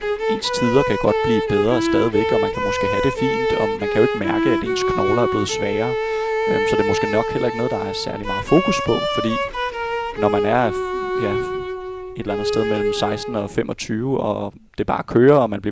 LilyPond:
\new Staff \with { instrumentName = "violin" } { \time 4/4 \tempo 4 = 142 gis'8 a'8 b'4. a'4 gis'8 | e'4 a'4 b'4. a'8~ | a'4 gis'4 e'4 fis'4~ | fis'4 a'2.~ |
a'2.~ a'8 b'8 | cis''4 d''4 cis''8 b'8 ais'4 | gis'4 fis'2.~ | fis'4 gis'2. | }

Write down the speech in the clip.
Ens tider kan godt blive bedre stadigvæk, og man kan måske have det fint, og man kan jo ikke mærke, at ens knogler er blevet sværere. Øhm, så det er måske nok heller ikke noget, der er særlig meget fokus på, fordi når man er ja, et eller andet sted mellem 16 og 25, og det bare kører, og man bliver